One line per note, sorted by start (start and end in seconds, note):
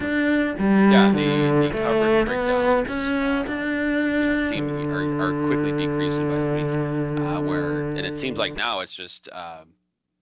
0.00 0.54 D4
0.58 1.13 G3
1.13 1.70 D3
1.72 2.26 A3
2.26 2.84 B3
2.88 3.45 C#4
3.46 4.55 D4
4.55 8.55 D3